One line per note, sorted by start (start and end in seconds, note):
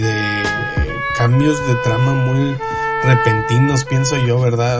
0.00 0.86 G#4
0.87 1.30 C#5
1.31 2.58 B4
2.58 3.86 A4
3.86 4.28 B4